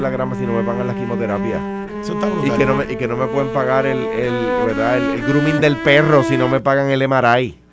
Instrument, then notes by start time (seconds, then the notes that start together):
cello
0.00 G3
1.88 G#3
2.83 A3
4.25 B3
4.70 C#4
5.20 D4
5.62 E4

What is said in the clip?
la grama si no me pagan la quimioterapia. Eso está brutal. Y que no me, y que no me pueden pagar el, el ¿verdad? El, grooming del perro si no me pagan el MRI.